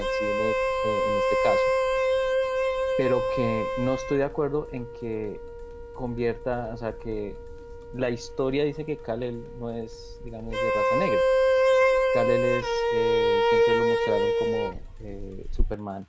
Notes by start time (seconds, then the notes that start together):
0.00 C5
4.21 A#4
10.52 C5
12.61 A#4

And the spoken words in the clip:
el cine, eh, en este caso. Pero que no estoy de acuerdo en que convierta, o sea, que la historia dice que Kal-El no es, digamos, de raza negra. Kal-El es, eh, siempre lo mostraron como eh, Superman,